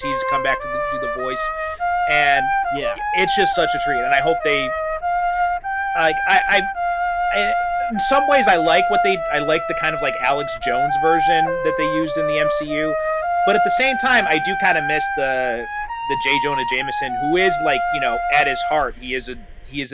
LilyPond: \new Staff \with { instrumentName = "flute" } { \time 4/4 \tempo 4 = 102 c''4 d''4 dis''4 f''4 | g''8 f''16 d''16 gis''8 g''8 f''4. dis''8~ | dis''8 f''4 g''2 f''8~ | f''4. g''4 f''4 e''8~ |
e''2 f''8 g''4 c''8~ | c''8 d''4 dis''4 f''4 g''8~ | g''2~ g''8 gis''8 ais''4~ | ais''8 gis''8 fis''8 f''2~ f''8 | }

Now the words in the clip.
He's come back to the, do the voice, and yeah, it's just such a treat. And I hope they, like, I, I, I, in some ways, I like what they, I like the kind of like Alex Jones version that they used in the MCU, but at the same time, I Mhm. do kind of miss the the J. Jonah Jameson, who is like, you know, at his heart, he is a he is